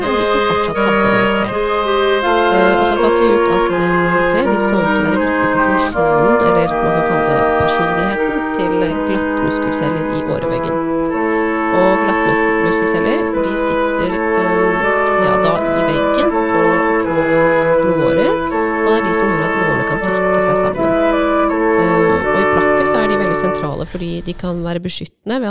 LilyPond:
<<
  \new Staff \with { instrumentName = "flute" } { \time 4/4 \tempo 4 = 81 dis''2. f''4 | cis''4 c''4 ais'4 c''4 | d''4 dis''2 ais'4 | b'2. cis''4~ |
cis''2 b'4 cis''4 | d''4 e''8 d''8 cis''4 b'4~ | b'4 cis''2 d''4 | e''8 d''8 cis''4 d''2 | }
  \new Staff \with { instrumentName = "oboe" } { \time 4/4 c''4 cis''4 c''2~ | c''8 ais'8 gis'4 ais'4 gis'8 g'8 | f'4 g'2. | gis'2. a'4~ |
a'2 b'4 a'4~ | a'4 b'4 a'4 gis'4 | b'4 a'2. | b'4 a'2. | }
  \new Staff \with { instrumentName = "clarinet" } { \time 4/4 gis'4 ais'4 gis'8 g'8 f'4~ | f'2~ f'8 dis'4. | ais2. dis'4~ | dis'2 e'2~ |
e'1 | fis'4 e'2.~ | e'2. fis'4 | e'2 fis'2 | }
  \new Staff \with { instrumentName = "bassoon" } { \time 4/4 gis4 g4 gis4 a4 | ais4 f4 g4 gis4 | ais4 dis2. | gis2 e4 a4~ |
a2 gis4 a4 | gis8 fis8 gis4 a4 e4~ | e4 a4 gis4 fis4 | gis4 a4 d2 | }
>>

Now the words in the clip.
enn de som fortsatt hadde NIL3. Uh, eh, og så fant vi ut at uh, NIL3 de så ut til å være viktig for funksjonen, eller man kan kalle det personligheten, til glattmuskelceller i åreveggen. Og glattmuskelceller de sitter um, ja, da i veggen på, på, eh, blodårer, og det er de som gjør at blodårene kan trekke seg sammen. Uh, og i plakket så er de veldig sentrale fordi de kan være beskyttende ved